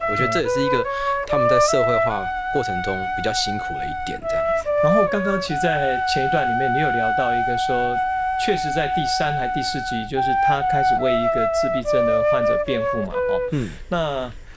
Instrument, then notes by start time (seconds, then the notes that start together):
flute
0.00 E5
0.43 B4
0.84 C#5
1.28 D5
1.68 E5
2.09 F#5
4.21 E5
4.64 D5
5.06 C#5
5.47 F#5
10.15 G5
10.58 F#5
10.98 E5
11.83 D5
12.65 C#5
13.11 B4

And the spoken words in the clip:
我觉得这也是一个他们在社会化过程中比较辛苦的一点，这样子。然后刚刚其实，在前一段里面，你有聊到一个说，确实在第三还第四集，就是他开始为一个自闭症的患者辩护嘛，哈，嗯，那